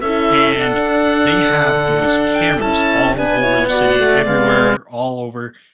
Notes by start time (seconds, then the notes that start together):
0.00 C#4 E4 A4 E5
0.56 D4 F#5
1.49 D3
2.04 D4
2.33 G5
2.58 C#4 E4 A5
3.14 B3 D4 B4 G#5
3.40 E4 C#5
3.68 F#4 D5 F#5
3.99 A3
4.23 G#3 B3 F5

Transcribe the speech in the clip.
And they have these cameras all over the city, everywhere, all over